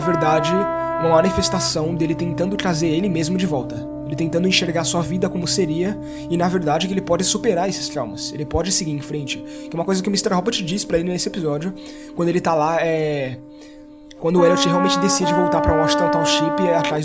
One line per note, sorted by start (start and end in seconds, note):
0.00 1.71 E4
1.71 14.32 D4
14.36 15.21 C#4
15.21 16.94 D4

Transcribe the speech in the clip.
verdade uma manifestação dele tentando trazer ele mesmo de volta. Ele tentando enxergar sua vida como seria e na verdade que ele pode superar esses traumas. Ele pode seguir em frente. Que é uma coisa que o Mr. Robot diz para ele nesse episódio, quando ele tá lá é quando o Elliot realmente decide voltar para Washington Township é atrás